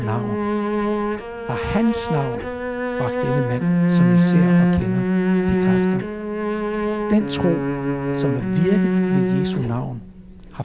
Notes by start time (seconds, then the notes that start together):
0.00 G#3
1.18 A#3
2.43 B3
3.60 F3
4.79 F#3
6.01 G#3
7.19 C#3
8.41 F#3